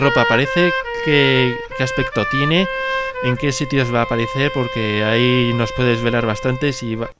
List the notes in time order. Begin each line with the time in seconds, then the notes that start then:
0.00 A#4
0.43 C5
0.84 A#4
1.70 C5
2.11 D5
2.54 C5
3.14 B4
3.35 C5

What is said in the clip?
ropa aparece, qué, qué aspecto tiene, en qué sitios va a aparecer, porque ahí nos puedes velar bastante si va-